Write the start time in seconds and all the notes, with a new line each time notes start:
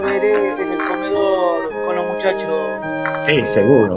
0.00 C4 D#4 C5 G#5
0.32 D4 F4
0.56 D#4 G4 A#4 G5
0.86 C5
1.12 E4 C#5 A#5
1.69 G#3 D#4 C5 G#5
2.23 G3 A#4
2.52 C5
2.80 D#3 C#5 G5
3.34 G#3 C5 G#5